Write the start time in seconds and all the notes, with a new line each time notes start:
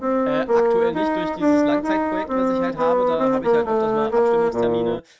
0.00 C4
0.47 A#3
0.93 D#4
1.39 D4
1.83 D#4
2.28 C4
2.76 B3
3.18 C4
3.44 A#3
3.64 A3
4.10 A#3
4.52 A#2